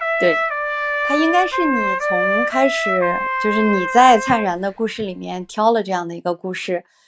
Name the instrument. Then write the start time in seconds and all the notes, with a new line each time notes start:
trumpet
0.00 E5
0.50 D5
1.51 C5
2.00 D5
2.51 E5
3.00 C5